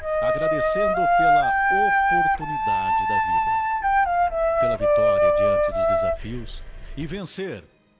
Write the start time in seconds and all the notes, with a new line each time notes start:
0.00 D#5
0.94 F5
1.41 G5
2.39 A5
3.82 G5
4.05 F5
4.29 E5
4.79 D5
5.71 E5